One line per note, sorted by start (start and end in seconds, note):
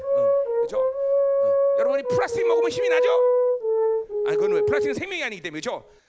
0.00 0.45 C#5
0.45 0.68 A#4
0.72 0.92 C5
0.92 2.03 C#5
2.03 2.26 B4
2.28 2.73 A#4
2.73 3.60 B4
3.60 4.05 A4
4.09 4.99 G#4